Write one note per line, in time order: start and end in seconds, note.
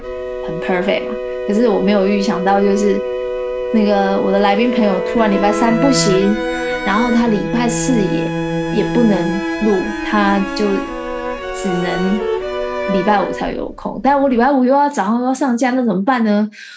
0.00 4.64 B3
0.00 5.15 F#4
0.00 10.34 B4
0.00 5.17 D#5
4.64 5.16 A3
5.15 5.69 G#3
5.15 6.70 E4
5.15 6.20 E5
5.69 6.21 E3
6.20 7.24 B3
6.20 7.23 F#5
6.71 7.23 D#4
7.23 9.30 E3
7.23 11.37 E4
7.23 11.40 G#5
9.30 9.82 E4
9.87 10.37 D#4
10.34 10.87 C#4
10.34 12.41 C#5
10.87 11.38 B3
11.38 12.41 A#3
11.38 13.45 F#4
11.38 12.19 F#5
12.19 12.40 A4
12.40 13.46 B3
12.40 13.48 B4
12.40 13.44 D5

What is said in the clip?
很 perfect 嘛。可是我没有预想到，就是那个我的来宾朋友突然礼拜三不行。然后他礼拜四也也不能录，他就只能礼拜五才有空。但我礼拜五又要早上又要上架，那怎么办呢？